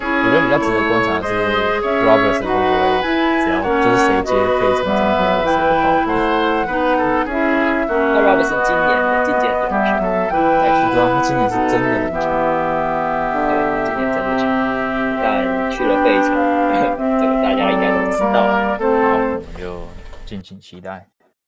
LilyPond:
<<
  \new Staff \with { instrumentName = "flute" } { \time 4/4 \tempo 4 = 99 cis''2 dis''4 e''4 | fis''4 gis''4 fis''4 dis''4 | e''4 g''4 fis''2 | e''2 dis''2 |
e''4 g''4 fis''4. e''8~ | e''1~ | e''2 g''4 f''4 | e''4 d''2 c''4 | }
  \new Staff \with { instrumentName = "oboe" } { \time 4/4 gis'4 cis''4 c''4 cis''4 | b'2 cis''4 b'4~ | b'2 c''4 b'8 a'8 | gis'4 fis'2. |
g'8 a'8 b'2 a'4 | g'1~ | g'1~ | g'4 a'4 ais'4 a'4 | }
  \new Staff \with { instrumentName = "clarinet" } { \time 4/4 e'2 gis'2 | fis'4 e'4 cis'4 fis'4 | b4 e'2 dis'4 | e'4 cis'4 b2~ |
b4 e'2 dis'4 | b2. c'4~ | c'2 d'2 | c'2 ais4 c'4 | }
  \new Staff \with { instrumentName = "bassoon" } { \time 4/4 cis'4 a4 gis4 cis'4 | dis'4 e'4 ais4 b4 | g8 fis8 e4 a4 b4 | cis'4 ais4 b2 |
g8 fis8 e4 b4 b,4 | e2 d4 c4~ | c4 c'4 b2 | c'4 fis4 g4 a4 | }
>>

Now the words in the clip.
我觉得比较值得观察的是 Robertson 会不会 只要就是谁接费城终结者，谁就爆掉啊。那 Robertson 今年的境界很优秀，在我觉得他今年是真的很强。对他今年真的强，但去了费城，这个大家应该都知道啊。好，我们就敬请期待。